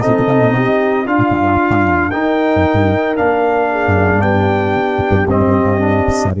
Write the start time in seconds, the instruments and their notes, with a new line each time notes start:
0.00 tuba C4, trombone D#4, horn A4, trumpet D#5
0.55 horn G4
1.04 tuba D4, horn F4, trombone F4, trumpet F5
2.10 trombone D#4, tuba D#4, horn A#4, trumpet G5
3.16 tuba A#3, trombone D4, trumpet F5
3.71 horn G#4
4.21 tuba B3, horn G4, trumpet G5
5.27 tuba C4, trombone C4, trumpet D#5
5.79 trombone D4